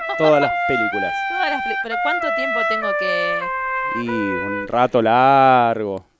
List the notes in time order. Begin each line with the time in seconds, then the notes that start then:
0.00 E5
0.32 F5
0.91 G5
1.90 F5
2.20 E5
2.82 D5
3.40 C5
4.07 B4